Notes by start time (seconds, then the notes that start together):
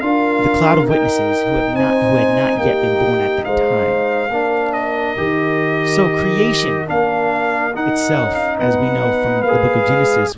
0.00 D4 F4 A#4 F5
0.86 D#4 G5
1.72 C4 C5 G#5
2.57 A#3 G4 G5
3.44 G#3 C5 F5
4.29 A#3 D4 A#4
4.72 D#5
5.16 D#3 G4
6.86 A#3 D4 F5
7.73 D#4 F#5
8.17 C#4
8.34 F5
8.57 B3 B4 F#5
9.41 A#3 G#4 F5
9.86 G#3